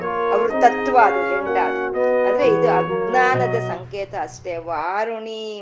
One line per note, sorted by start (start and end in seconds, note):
0.00 0.47 A#3
0.00 0.49 F4
0.00 0.51 A#4
0.00 0.48 C#5
0.49 0.96 C4
0.49 0.99 D#4
0.49 1.43 G#4
0.49 0.96 D#5
0.96 1.44 C#4
0.96 1.93 C#4
0.96 1.44 F5
1.43 1.93 A#3
1.43 2.37 F#4
1.43 1.92 F#5
1.93 2.40 B3
1.93 2.87 B3
1.93 2.39 D#5
2.39 2.86 E3
2.39 2.86 G#4
2.39 3.32 C#5
2.86 3.32 F#3
2.86 3.34 A#3
2.86 3.82 F#4
3.32 3.79 B2
3.32 3.82 F#3
3.32 3.79 D#5